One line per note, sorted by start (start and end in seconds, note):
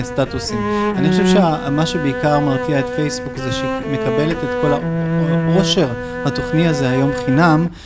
0.00 0.22 B3
0.26 0.48 A#3
0.48 0.94 G#3
0.94 1.42 F#3
1.43 3.35 B3
3.38 3.82 C4
3.82 4.30 A3
4.33 4.80 B3
4.80 5.75 E3
5.75 7.67 B3